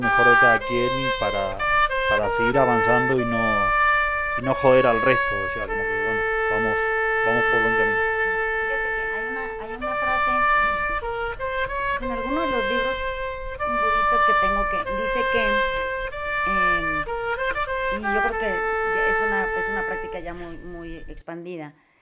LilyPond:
\new Staff \with { instrumentName = "oboe" } { \time 4/4 \tempo 4 = 95 g'4 c''4. d''8 c''8 ais'8 | a'4 d''2 cis''4~ | cis''4 a'2.~ | a'2.~ a'8 d''8~ |
d''4. ais'8 c''8 cis''8 c''4~ | c''4. d''2 c''8~ | c''4. d''4. ais'8 c''16 d''16 | c''8 g'8 a'2. | }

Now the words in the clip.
mejor de cada quien para, para seguir avanzando y no, y no joder al resto. O sea, como que bueno, vamos, vamos por buen camino. Mm, Fíjate que hay una, hay una frase, pues en alguno de los libros budistas que tengo que dice que, em, y yo creo que es una, es una práctica ya muy, muy expandida,